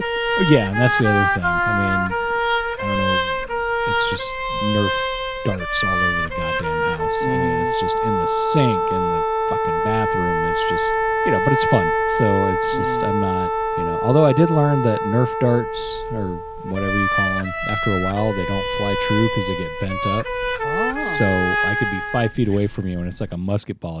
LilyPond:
\new Staff \with { instrumentName = "oboe" } { \time 4/4 \tempo 4 = 86 ais'4 gis'8 g'8 f'4 ais'4 | c''4 ais'4 c''2 | d''4 c''8 ais'8 a'2~ | a'1~ |
a'1~ | a'1 | d''4 e''4 b'2~ | b'8 cis''8 b'8 a'8 gis'2 | }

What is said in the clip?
Oh, yeah, and that's the other thing. I mean, I don't know. It's just Nerf darts all over the goddamn house. I mean, it's just in the sink, in the fucking bathroom. It's just, you know, but it's fun. So it's just, Mhm. I'm not, you know, although I did learn that Nerf darts or whatever you call them, after a while, they don't fly true because they get bent up. Oh. So I could be five feet away from you and it's like a musket ball.